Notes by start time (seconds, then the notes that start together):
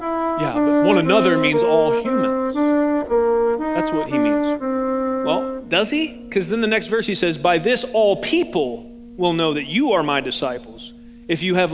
0.00 E4
0.53 D4
1.04 C4
1.51 A#3
2.03 C4
2.53 D4
3.08 A#3
3.57 D#4
4.09 D4
4.59 C4
5.60 A#3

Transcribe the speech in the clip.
yeah, but one another means all humans. That's what he means. Well, does he? Because then the next verse he says, By this all people will know that you are my disciples if you have